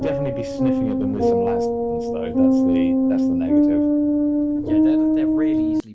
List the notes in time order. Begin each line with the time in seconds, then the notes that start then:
0.00 C#4
0.58 C4
1.19 A#3
2.33 C4
3.47 D4
4.67 D#4